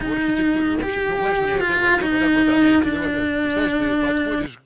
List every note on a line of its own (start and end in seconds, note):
0.00 0.79 D#4
0.81 1.60 G4
1.60 2.00 F4
2.01 2.82 D#4
2.83 4.45 D4